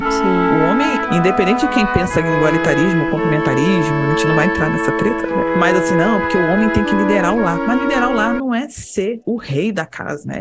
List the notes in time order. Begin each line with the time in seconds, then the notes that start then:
0.00 A3 C#4 E4 A4
1.02 G#3 B3 B4
1.59 F#4
2.09 E3 E4 G#4
3.14 A3 A4 C#5
5.23 E3 G#4 B4
6.32 E4
6.83 D4
7.35 C#4 A#4 C#5